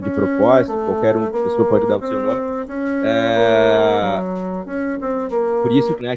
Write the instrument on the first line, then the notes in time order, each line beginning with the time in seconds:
bassoon
0.00 C#4
0.67 A3
1.31 A#3
2.00 C4
2.67 C#4
3.34 A#3
4.01 F#3
4.65 C#4
5.01 C4
5.30 A#3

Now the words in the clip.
de propósito, qualquer um, pessoa pode dar o seu nome. É... Por isso né,